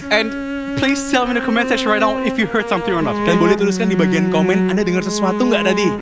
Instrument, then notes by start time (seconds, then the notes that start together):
cello
0.00 C#4
1.23 C4
2.39 A#3
2.99 G#3
3.58 F#3
4.78 G#3